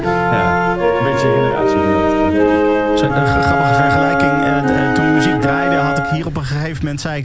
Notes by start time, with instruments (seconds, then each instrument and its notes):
0.00 tuba F3, cello F4, saxophone A4, clarinet F5
0.76 tuba A#3, saxophone A#4, clarinet C#5
1.18 tuba G#3
1.54 tuba G3, cello D#4, clarinet D#5
2.30 tuba G#3, saxophone G#4, clarinet C5
3.09 tuba C#3, cello C#4, clarinet F5
3.86 tuba C#4
4.62 tuba C4, cello D#4, clarinet F#5
5.41 cello C#4, tuba C#4, clarinet F5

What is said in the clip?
ja, een beetje generatiegenoten toch, denk ik. Een grappige vergelijking. Eh, eh, toen de muziek draaide, had ik hier op een gegeven moment, zei ik